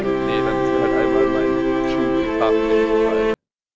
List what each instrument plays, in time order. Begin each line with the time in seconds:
0.00 cello C3, viola E4, violin G4 C5
2.25 cello A3, violin A4